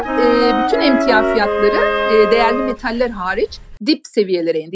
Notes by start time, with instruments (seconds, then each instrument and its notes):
0.00 bassoon C4, clarinet D#4, oboe D#5, flute G#5
0.39 flute F#5
0.68 bassoon C#4, clarinet E4, oboe G#4, flute E5
1.04 clarinet F#4, oboe A#4
1.37 bassoon G#3, clarinet G#4, oboe C5, flute D#5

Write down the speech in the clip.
e, bütün emtia fiyatları e, değerli metaller hariç dip seviyelere indi.